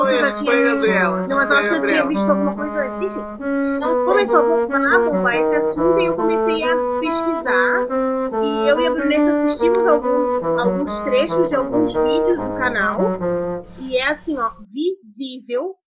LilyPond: \new Staff \with { instrumentName = "bassoon" } { \time 4/4 \tempo 4 = 141 gis4 cis'4 fis4 gis4 | cis4 g4 gis2 | cis'4 b4 ais4 cis'8 ais8 | fis8 dis4 e4 a4 b8~ |
b8 e'4 b4 c'4 a8~ | a8 b8 cis'8 d'4 ais4 b8~ | b8 e8 fis8 gis4 e8 cis8 ais,8 | dis4 gis,4 gis8 fis8 f4 | }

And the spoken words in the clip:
ou se eu já tinha foi a visto. Gabriela, Não, mas eu acho que eu a tinha visto alguma coisa antes. Enfim. Começou a bombar, bombar esse assunto e eu comecei a pesquisar. E eu e a Brunessa assistimos algum, alguns trechos de alguns vídeos do canal. E é assim, ó, visível